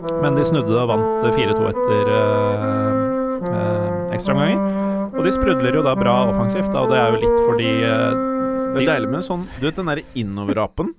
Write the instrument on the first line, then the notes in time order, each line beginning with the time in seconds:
bassoon
0.00 E3
0.87 A3
1.72 B3
2.59 C4
3.40 F3
4.23 G3
5.12 C4
5.94 G3
6.80 A3
7.19 A#3
7.60 C4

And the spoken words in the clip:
Men de snudde og vant eh, 4-2 etter uh, ekstraomganger. Og de sprudler jo da bra offensivt, da, og det er jo litt fordi eh, Det er deilig med sånn Du vet den derre innover-rapen?